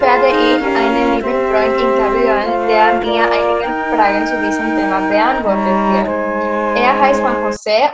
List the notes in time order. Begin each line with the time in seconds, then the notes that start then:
0.00 F4 G#4 C5 F5
0.30 D#4
0.59 C#4 G4 A#4
0.91 F4
1.20 C4 G4 C5 E5
2.41 A3 F4 F5
3.02 A#3 A#4 D5
3.61 D#4 G5
5.44 G3 C#5 A#5
6.04 G#3 C5 G#5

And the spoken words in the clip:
werde ich einen lieben Freund interviewen, der mir einige Fragen zu diesem Thema beantwortet wird. Er heißt Juan José